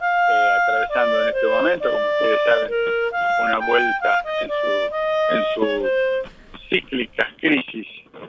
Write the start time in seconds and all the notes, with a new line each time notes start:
0.00 F5
0.89 D5
1.32 C5
1.79 D5
2.68 A#4
3.11 F5
3.59 G5
4.00 F5
4.23 D#5
4.48 D5
4.90 D#5
5.59 C#5
5.80 C5